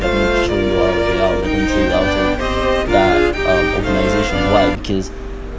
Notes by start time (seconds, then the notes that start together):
0.00 A3 F4 C5 F5
0.47 A#3 A#4 D5
1.42 D#4 G5
1.66 C5
1.89 B3 D4 D5
2.37 C4 G4 C5 D#5
2.86 D4 F4 A#4 F5
3.10 G#4
3.32 D#4 G4 G5
3.81 A3 C5 F5
4.27 B3 D4 D5